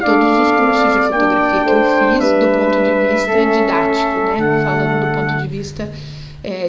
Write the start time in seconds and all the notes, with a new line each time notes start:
0.00 D4 A4 D5 F5
0.56 C4
1.10 A#3 D4 G5
1.62 A3 C5
2.20 G3 B4 E5
3.26 A3 C#4 A4
4.36 D3 A3 F#5